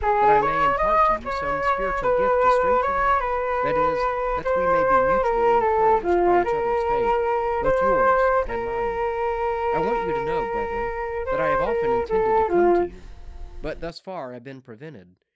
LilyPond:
\new Staff \with { instrumentName = "flute" } { \time 4/4 \tempo 4 = 149 gis'4 cis''4 dis''4 cis''4~ | cis''4 b'2 cis''4 | b'2. c''4~ | c''4 ais'4 a'4 f'4 |
ais'2. c''4~ | c''4 ais'2.~ | ais'1 | c''4 ais'4 a'4 f'4 | }